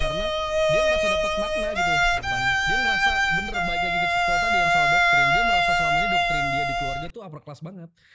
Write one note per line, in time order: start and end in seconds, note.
0.00 1.75 D#5
1.75 2.19 F5
2.22 3.53 G5
3.53 7.06 F5